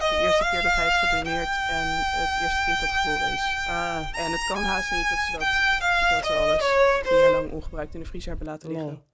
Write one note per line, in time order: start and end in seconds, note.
0.00 0.41 D#5
0.41 1.24 F5
1.24 4.13 G5
4.13 4.54 A#5
4.55 5.38 G#5
5.40 5.80 G5
5.80 6.22 F5
6.23 6.60 D#5
6.60 7.01 C#5
7.05 7.46 C5